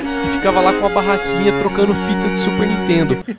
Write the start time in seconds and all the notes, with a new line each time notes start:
0.00 A#3 C#4 A#4 F#5
0.41 C4 D#4 G#4
0.82 C#4 F5
1.25 C#3
1.67 F#3 A#4 F#5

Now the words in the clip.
que ficava lá com a barraquinha trocando fita de Super Nintendo